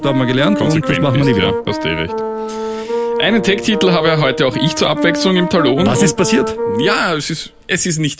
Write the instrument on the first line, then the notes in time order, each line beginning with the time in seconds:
bassoon
0.00 D#4
0.37 D4
0.80 C4
1.21 A#3
1.65 D#4
2.06 A3
2.86 A#3
3.25 A#2
3.69 D#3
4.50 D#4
4.93 D4
5.33 D#4
5.55 D4
5.75 C4
5.92 A#3
6.16 A3
6.55 A#3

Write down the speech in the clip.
da haben wir gelernt und das machen wir nie wieder. Ja, hast du eh recht. Einen Tech-Titel habe heute auch ich zur Abwechslung im Talon. Was ist passiert? Ja, es ist, es ist nicht